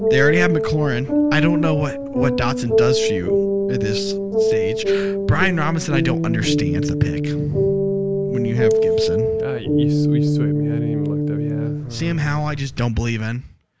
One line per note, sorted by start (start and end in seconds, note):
0.00 1.07 A3
1.08 1.61 D4
1.61 2.13 C#4
2.13 2.67 B3
2.68 3.22 A3
3.25 4.31 G3
4.31 4.83 A3
4.83 5.37 G3
5.38 5.88 F#3
5.88 6.42 E3
6.43 7.50 D3
7.53 8.56 G3
8.56 9.63 A3
9.65 11.80 D3